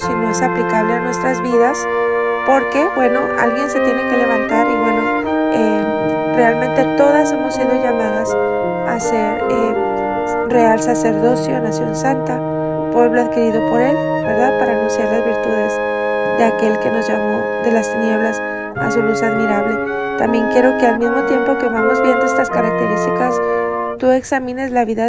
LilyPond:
<<
  \new Staff \with { instrumentName = "trumpet" } { \time 4/4 \tempo 4 = 80 c''2 d''2~ | d''4 dis''4 f''4 g''4~ | g''2. f''4~ | f''2 g''2~ |
g''2 ais''4 gis''4~ | gis''1~ | gis''4 f''4. fis''8 gis''4 | fis''4 f''4 dis''4 d''4 | }
  \new Staff \with { instrumentName = "horn" } { \time 4/4 a'2 ais'2 | d''4 c''4 ais'2~ | ais'2 c''2 | ais'1~ |
ais'2 cis''4 c''4~ | c''1~ | c''4 gis'2. | ais'4 c''4 ais'8 a'8 ais'4 | }
  \new Staff \with { instrumentName = "trombone" } { \time 4/4 f'1 | g'2 f'4 dis'4~ | dis'1 | d'8 c'8 d'4 dis'2~ |
dis'1~ | dis'1~ | dis'4 cis'2 dis'4 | cis'4 c'4 f'2 | }
  \new Staff \with { instrumentName = "tuba" } { \time 4/4 f2 ais2 | b4 c'4 d'4 dis'4 | dis4 dis'8 d'8 c'8 ais8 gis8 f8 | ais8 gis8 g8 ais8 dis2~ |
dis4 dis'4 dis4 gis4~ | gis1~ | gis4 cis4 cis'4 c'4 | ais4 a4 f4 ais4 | }
>>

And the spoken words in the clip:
sino es aplicable a nuestras vidas, porque, bueno, alguien se tiene que levantar y, bueno, eh, realmente todas hemos sido llamadas a ser eh, real sacerdocio, nación santa, pueblo adquirido por él, ¿verdad? Para anunciar las virtudes de aquel que nos llamó de las tinieblas a su luz admirable. También quiero que al mismo tiempo que vamos viendo estas características, tú examines la vida